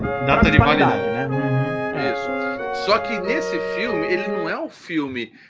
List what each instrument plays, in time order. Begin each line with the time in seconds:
0.00 tuba C#4, trombone G#4, horn C#5, trumpet F5
0.63 tuba C4, trombone A#4, trumpet G5
1.00 tuba A#3
1.28 tuba C4, trombone G#4, horn D#5, trumpet G#5
1.91 tuba C#4, horn C#5, trumpet F5
2.25 tuba C4
2.58 tuba A#3, trombone F#4, trumpet F#5
2.91 tuba G#3, trombone G#4, trumpet F5
3.23 tuba F#3, trombone A#4, trumpet D#5
3.86 tuba G#3, trombone G#4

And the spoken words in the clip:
Data de validade, né? Uhum. É. Isso. Só que nesse filme, ele não é um filme